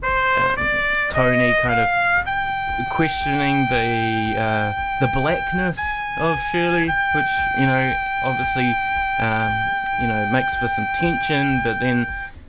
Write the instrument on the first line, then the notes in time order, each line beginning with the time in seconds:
trumpet
0.02 C5
0.56 D5
1.13 D#5
1.68 F5
2.25 G5
5.76 G#5
6.86 G5